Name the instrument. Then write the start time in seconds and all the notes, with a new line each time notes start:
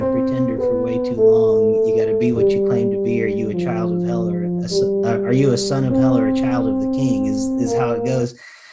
tuba
0.00 C4
0.58 B3
1.16 A3
2.35 G3
3.52 F3
4.70 G3
5.89 C4
7.65 A#3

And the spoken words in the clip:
a pretender for way too long. You got to be what you claim to be. Are you a child of hell or a, uh, are you a son of hell or a child of the king? Is is how it goes.